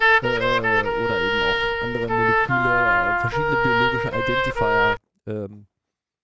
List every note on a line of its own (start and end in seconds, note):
0.00 0.20 A4
0.23 0.39 A#4
0.39 0.60 C5
0.63 0.83 A4
0.84 2.08 A#4
2.08 2.48 A4
2.48 3.31 F4
3.32 4.12 A#4
4.12 4.53 C5
4.55 4.96 A#4